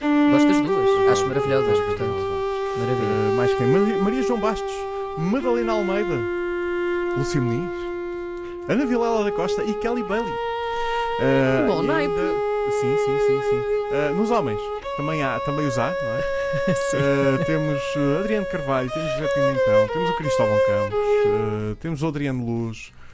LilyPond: \new Staff \with { instrumentName = "violin" } { \time 4/4 \tempo 4 = 89 d'4 g'4 gis'4 g'4~ | g'1 | f'1~ | f'4 gis'2 ais'4~ |
ais'4 gis'2.~ | gis'2 cis''2~ | cis''1 | dis''8 cis''8 c''8 ais'8 c''4 gis'4 | }